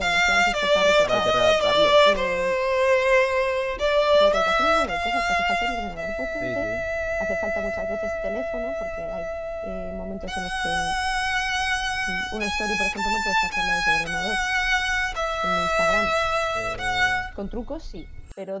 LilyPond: \new Staff \with { instrumentName = "violin" } { \time 4/4 \tempo 4 = 111 f''4 d''4 dis''4 d''4 | c''2. d''4 | e''4 f''2 e''4~ | e''1~ |
e''2. fis''4~ | fis''2. gis''4 | a''4 gis''4 fis''2 | e''2. fis''4 | }